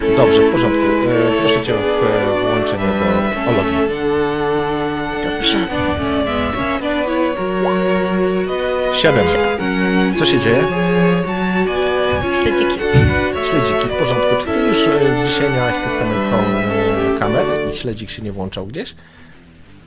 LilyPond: <<
  \new Staff \with { instrumentName = "violin" } { \time 4/4 \tempo 4 = 108 a'4 b'4 cis''4 d''4~ | d''4 e''2 fis''4~ | fis''2.~ fis''16 e''8.~ | e''16 d''8 cis''2~ cis''8 dis''8.~ |
dis''16 f''4 fis''4 gis''4.~ gis''16~ | gis''16 a''8. gis''2 fis''4 | e''4 d''4 e''4 fis''4~ | fis''4 e''2 d''4 | }
  \new Staff \with { instrumentName = "violin" } { \time 4/4 e'2 a'4 gis'4 | fis'4 b'4 a'2~ | a'2~ a'16 d''4. cis''16~ | cis''16 b'4 ais'2 b'8.~ |
b'4~ b'16 ais'4 cis''4.~ cis''16~ | cis''4 d''4 cis''8 b'8 a'8 b'8 | cis''4 b'4 a'2 | b'2 a'8 g'8 fis'4 | }
  \new Staff \with { instrumentName = "viola" } { \time 4/4 cis'4 e'2 d'4~ | d'2 cis'4 d'4~ | d'4.~ d'16 e'8 d'8 cis'8 b8 cis'16~ | cis'16 d'8 e'8 fis'2~ fis'8.~ |
fis'16 gis'4 cis'4 f'8 fis'8 gis'8.~ | gis'16 fis'4.~ fis'16 f'4 fis'4~ | fis'2 e'4 d'4~ | d'2 cis'4 a4 | }
  \new Staff \with { instrumentName = "cello" } { \time 4/4 a4 gis4 a4 b4~ | b8 a8 g4 a4 d4~ | d4~ d16 d'8 cis'8 b8 a8 gis8 ais16~ | ais16 b4 fis2 b8.~ |
b16 gis4 fis4 cis4 f8.~ | f16 fis8. b4 cis'4 d'4 | a4 b4 cis'4 d'8 cis'8 | b8 a8 g4 a4 d4 | }
>>